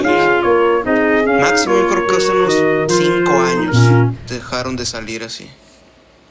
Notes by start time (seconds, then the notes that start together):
0.00 C#4 F4 G#4 F5
0.42 A#3 A#4 C#5
0.82 C4 D#4 G#4 D#5
1.23 C#4 F5
1.46 D#4
1.65 A#3 F4 A#4 C#5
2.06 F#3 F#4
2.44 D#3 D#5
2.87 F3 F4 C5
3.26 A4
3.53 D#4
3.66 A#2 C#4 F4 A#4